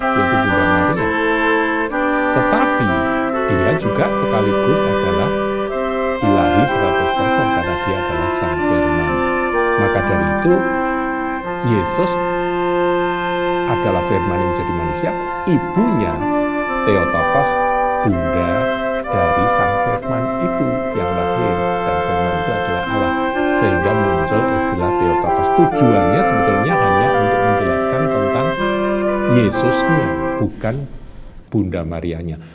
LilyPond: <<
  \new Staff \with { instrumentName = "flute" } { \time 4/4 \tempo 4 = 63 e''8 d''8 c''4 d''4 e''4 | d''2 e''8 f''8 g''4 | a''2 g''2 | a''1~ |
a''2 g''4 e''4 | f''4 e''4 f''2 | g''2 a''8 g''8 f''4 | g''8 f''8 e''4 d''4 c''4 | }
  \new Staff \with { instrumentName = "oboe" } { \time 4/4 g'4 a'4 g'4. a'8 | b'2 c''2~ | c''4 d''2 c''4~ | c''1~ |
c''4 d''2 c''4 | d''4 c''2.~ | c''2. d''4~ | d''4. c''4 b'8 g'4 | }
  \new Staff \with { instrumentName = "clarinet" } { \time 4/4 c'8 d'8 e'4 d'4 e'8 fis'8 | g'2~ g'8 f'8 g'8 e'8 | f'2. e'4 | f'1~ |
f'2 g'2~ | g'2 a'2 | e'8 f'8 g'8 e'8 f'8 g'8 a'4 | g'2 f'4 e'4 | }
  \new Staff \with { instrumentName = "bassoon" } { \time 4/4 c'8 b8 a4 b4 c'4 | g2 c'8 d'8 e'8 c'8 | f'8 e'8 d'8 c'8 ais8 g8 c'4 | f1 |
f'8 e'8 d'8 c'8 b4 c'4 | b4 c'4 f2 | c'8 d'8 e'8 c'8 f'8 e'8 d'8 c'8 | b4 c'4 g4 c4 | }
>>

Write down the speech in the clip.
yaitu Bunda Maria. Tetapi dia juga sekaligus adalah ilahi 100% karena dia adalah sang firman. Maka dari itu Yesus adalah firman yang menjadi manusia, ibunya Theotokos, bunda dari sang firman itu yang lahir. Dan firman itu adalah Allah. Sehingga muncul istilah Theotokos. Tujuannya sebetulnya hanya untuk menjelaskan tentang Yesusnya bukan Bunda Marianya.